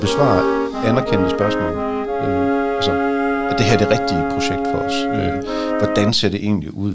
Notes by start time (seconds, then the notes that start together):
0.00 A#3 C#4 G4 C#5
0.70 G#3 C4 G#4 D#5
1.05 A#3 C#4
1.37 C4 D#4
1.72 G#3 C4
2.05 C#4 F5
3.39 C#3
4.75 C#4
5.44 C4 D#4 D#5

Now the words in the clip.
besvare anerkendte spørgsmål. Øh, altså, at det her er det rigtige projekt for os. Mm. Øh, hvordan ser det egentlig ud?